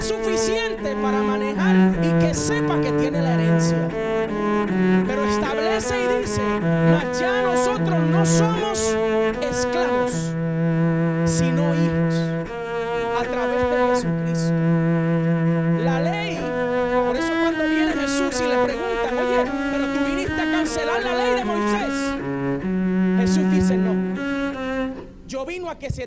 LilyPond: \new Staff \with { instrumentName = "cello" } { \time 4/4 \tempo 4 = 77 a4 gis4 fis8 e8 d4 | e4 a8 gis8 fis8 gis8 a8 b8 | gis8 e8 b4 e4 a4 | b4 e2. |
ais4 b4 e2~ | e4 b4 e'8 dis'8 cis'8 b8 | ais8 b8 cis'4 dis'8 ais8 b8 gis8 | cis'8 cis8 fis2 cis'8 c'8 | }